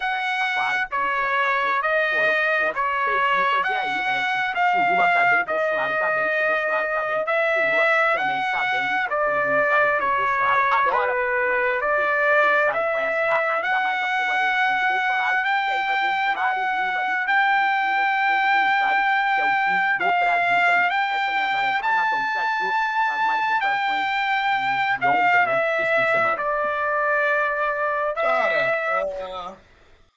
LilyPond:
\new Staff \with { instrumentName = "trumpet" } { \time 4/4 \tempo 4 = 66 fis''4 cis''4 dis''4 cis''4 | fis''4 f''4 dis''2 | e''4 fis''4 d''4 cis''4 | b'4 d''4 e''4 fis''4~ |
fis''4 g''4 fis''4 g''4~ | g''2 f''4 g''4 | a''2 g''4. f''8 | e''4 d''2 e''4 | }